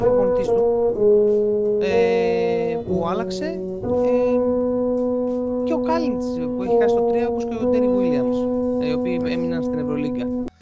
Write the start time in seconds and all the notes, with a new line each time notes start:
0.00 B3
0.46 A#3
0.94 G#3
1.89 A#3
2.87 F#3
3.83 B3
6.65 A#3
7.60 B3